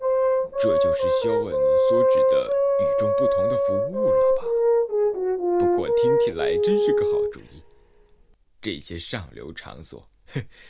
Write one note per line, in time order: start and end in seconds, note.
0.00 0.49 C5
0.52 0.98 C#5
0.98 1.21 C5
1.21 1.45 A#4
1.50 2.45 C5
2.45 3.92 C#5
3.92 4.41 C5
4.42 4.89 A#4
4.89 5.13 G#4
5.14 5.38 F#4
5.38 5.84 F4
5.84 6.33 A#4
6.36 7.33 G#4